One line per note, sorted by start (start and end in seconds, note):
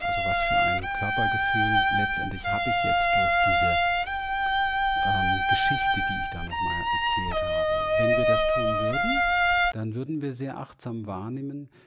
0.00 0.81 F5
0.81 2.43 G5
2.43 4.05 F5
4.05 6.49 G5
6.50 7.31 A#5
7.31 8.92 D#5
8.92 9.72 F5